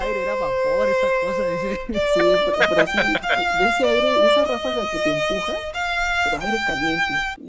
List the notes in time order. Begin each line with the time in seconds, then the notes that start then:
0.00 C5
1.94 D5
2.53 D#5
2.86 G5
3.22 F5
3.83 D5
4.45 D#5
5.73 F5
6.40 G5